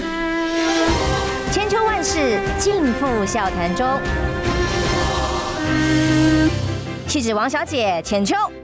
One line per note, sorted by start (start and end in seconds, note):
0.00 0.92 E4
0.94 2.78 G4
2.80 5.56 F4
5.56 6.48 D#4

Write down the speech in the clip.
千秋万世尽付笑谈中，气质王小姐浅秋，